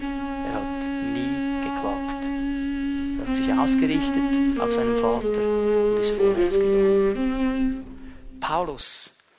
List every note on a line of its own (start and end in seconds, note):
0.00 3.25 C#4
3.25 3.90 C4
3.91 4.56 C#4
4.56 5.20 A#3
5.20 6.18 G#3
6.18 6.34 G3
6.35 6.50 F3
6.50 7.15 G3
7.15 7.80 C4